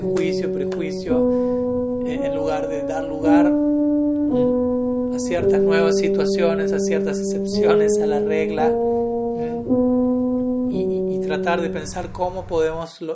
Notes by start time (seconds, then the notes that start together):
0.00 F#3
1.08 B3
2.14 C#4
3.22 D4
4.30 B3
5.41 G3
7.51 G#3
8.57 A#3
9.68 B3
10.72 F#3